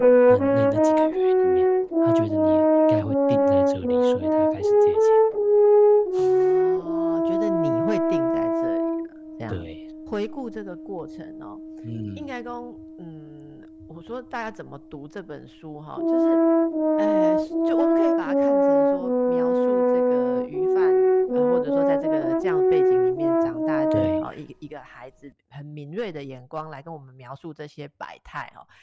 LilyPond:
\new Staff \with { instrumentName = "horn" } { \time 4/4 \tempo 4 = 79 b8 cis'8 dis'8 fis'4 e'8 dis'4 | cis'4 b8 dis'8 gis'8 a'8 gis'4 | fis'4 e'2. | dis'1~ |
dis'1~ | dis'4 e'4 dis'4 e'4 | cis'4 b2 fis'4 | b8 cis'8 dis'16 e'16 fis'4 e'8 dis'4 | }